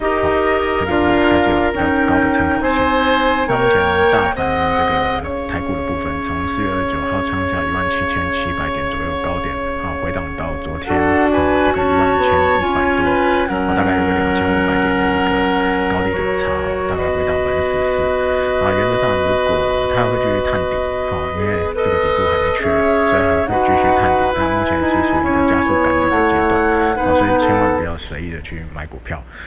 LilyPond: <<
  \new Staff \with { instrumentName = "flute" } { \time 4/4 \tempo 4 = 69 dis''4 f''4 g''4 gis''4 | g''4 fis''4 f''2~ | f''1~ | f''8 fis''8 gis''8 a''4 gis''4 fis''8~ |
fis''2~ fis''8 cis''4 dis''8~ | dis''1~ | dis''4 b'4 e''4 fis''4 | gis''2 fis''2 | }
  \new Staff \with { instrumentName = "oboe" } { \time 4/4 ais'2. c''4 | cis''4 dis''4 cis''2~ | cis''1~ | cis''8 a'8 b'8 cis''4. b'8 ais'8~ |
ais'2.~ ais'8 b'8~ | b'1~ | b'4 dis''4 cis''4 b'4~ | b'4 cis''2 b'8 a'8 | }
  \new Staff \with { instrumentName = "clarinet" } { \time 4/4 g'4 f'4 dis'2 | ais'4 gis'2.~ | gis'1~ | gis'8 fis'2 f'4 cis'8~ |
cis'2~ cis'8 fis'4.~ | fis'1~ | fis'8 gis'8 a'4 gis'4 fis'4 | e'2. dis'4 | }
  \new Staff \with { instrumentName = "bassoon" } { \time 4/4 dis'4 d'4 cis'4 c'4 | ais4 c'4 cis'2~ | cis'1~ | cis'8 d'4 cis'8 b8 cis'4 fis8~ |
fis2.~ fis8 b8~ | b1~ | b2 cis'4 dis'4 | e'8 dis'8 cis'8 b8 a4 b4 | }
>>